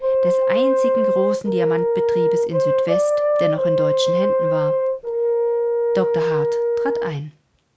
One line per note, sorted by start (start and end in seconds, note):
0.00 1.43 C5
1.44 2.51 A#4
2.51 2.87 C5
2.87 3.57 D5
3.57 5.00 C5
5.03 7.16 A#4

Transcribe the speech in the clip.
des einzigen großen Diamantbetriebes in Südwest, der noch in deutschen Händen war. Dr. Hart trat ein.